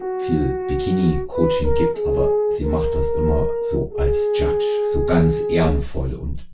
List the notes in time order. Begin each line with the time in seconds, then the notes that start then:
0.00 F#4
1.31 B4
1.63 A#4
1.94 G#4
2.62 A#4
3.90 G#4